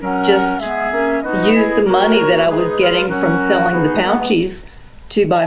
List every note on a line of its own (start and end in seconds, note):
0.00 0.59 F#3
0.00 0.62 C#4
0.00 0.61 A#4
0.00 0.59 F#5
0.59 0.90 G#3
0.59 0.93 B3
0.59 1.23 G#4
0.59 1.21 E5
0.91 1.22 A#3
0.91 1.24 C#4
1.21 1.84 B3
1.21 1.54 D#4
1.21 1.53 F#4
1.21 1.83 D#5
1.53 1.85 E4
1.53 1.84 G#4
1.84 2.45 A#3
1.84 2.47 F#4
1.84 2.46 A#4
1.84 2.47 C#5
2.45 3.07 G#3
2.45 2.80 D#4
2.45 3.06 G#4
2.45 3.07 B4
2.81 3.08 F4
3.06 3.69 F#3
3.06 3.68 C#4
3.06 4.32 F#4
3.06 3.69 A#4
3.70 3.99 B3
3.70 4.03 D#4
3.70 4.01 G#4
3.99 4.30 G#3
3.99 4.34 B3
3.99 4.17 A#4
4.18 4.34 B4